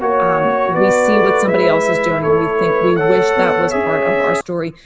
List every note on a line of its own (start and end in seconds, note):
0.00 0.74 A#3
0.00 1.46 F#4
0.00 0.72 C#5
0.00 0.74 C#5
0.72 1.11 B3
0.72 2.20 B4
0.72 1.48 D5
1.11 1.46 A3
1.46 2.20 G#3
1.46 2.94 E4
1.46 2.22 E5
2.20 3.35 A3
2.20 2.57 A4
2.20 2.96 C#5
2.57 2.94 B4
2.95 3.71 A4
2.95 4.41 C#5
2.95 3.70 F#5
3.35 3.73 B3
3.70 4.41 C#4
3.70 4.41 G#4
3.70 4.41 E5